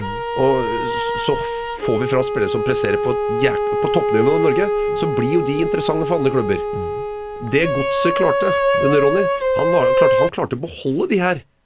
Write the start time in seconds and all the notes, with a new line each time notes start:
0.00 A#4
1.80 G#4
7.62 C#5
9.40 C5